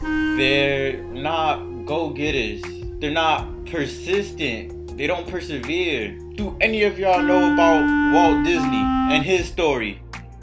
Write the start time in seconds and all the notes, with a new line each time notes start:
0.02 D#4
0.70 F4
7.15 D4
8.53 C4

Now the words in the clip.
They're not go getters. They're not persistent. They don't persevere. Do any of y'all know about Walt Disney and his story?